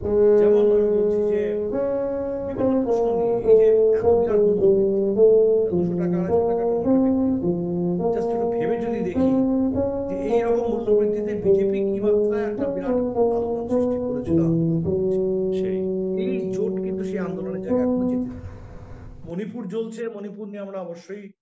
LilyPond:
\new Staff \with { instrumentName = "tuba" } { \time 4/4 \tempo 4 = 105 gis2. cis'4~ | cis'8 c'8 ais4 a4 ais8 gis8 | g4 a4 f4 ais4 | c'4 f4 ais2 |
c'4 cis'4 ais4 gis4 | g4 gis4 cis'8 b8 ais4 | b4 e4 fis2~ | fis2. b4 | }